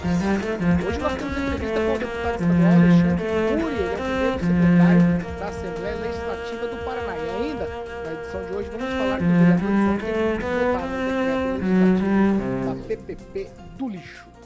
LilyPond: \new Staff \with { instrumentName = "cello" } { \time 4/4 \tempo 4 = 150 f8 g8 a8 f8 ais8 c'8 cis'4 | a4 ais4 f2 | a4 ais4 c'4 f4~ | f4 ais2.~ |
ais1~ | ais2 c'4 f4 | g4 a4 b4 c'4~ | c'4 fis4 g4 c4 | }